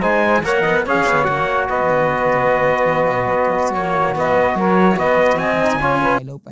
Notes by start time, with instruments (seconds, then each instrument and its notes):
0.00 cello G#3, trombone D#4, saxophone C5, trumpet G#5
0.42 cello A#3, trombone A#4, saxophone C#5, trumpet F#5
0.61 cello B3, saxophone D#5
0.84 cello C#4, trombone G#4, saxophone C#5, trumpet F5
1.06 cello B3
1.23 cello A#3, trombone F#4, trumpet F#5
1.68 cello B3, saxophone B4, trumpet D#5
3.73 cello A#3, saxophone C#5, trumpet C#5
4.15 cello B3, saxophone B4, trumpet D#5
4.55 cello F#3, saxophone A#4, trumpet C#5
4.96 cello B3, saxophone B4, trumpet D#5
5.36 cello C4, saxophone D#5, trumpet G#5
5.62 trombone D#4
5.79 cello C#4, trombone F4, saxophone C#5
6.02 saxophone B4